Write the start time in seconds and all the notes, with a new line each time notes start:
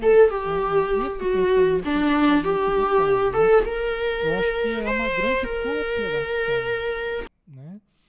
0.02 A4
0.29 G4
1.20 F#4
1.84 D4
2.44 G4
3.33 A4
3.65 A#4
4.86 C5
5.44 A#4